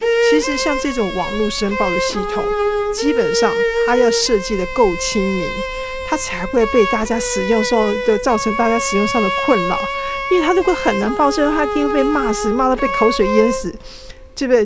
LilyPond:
\new Staff \with { instrumentName = "viola" } { \time 4/4 \tempo 4 = 141 ais'4 c''4 cis''2 | c''4 gis'2 ais'4~ | ais'2 c''2~ | c''2.~ c''8 cis''8~ |
cis''8 b'2. cis''8~ | cis''1~ | cis''4 c''4 gis'2~ | gis'2 cis''4 c''4 | }